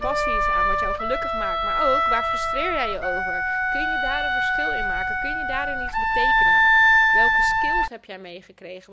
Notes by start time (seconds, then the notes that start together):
0.00 D5
0.98 E5
3.00 F#5
5.92 A5